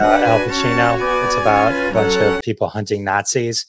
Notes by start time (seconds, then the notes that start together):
0.00 D4 F#4 B4 F#5
0.24 G#5
0.46 C#4 C#5 A5
0.98 B3 D5 G#5
1.42 C#4 F4 C#5
1.69 B4
1.91 F#3 C#4 A4 F#5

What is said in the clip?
uh, Al Pacino. It's about a bunch of people hunting Nazis.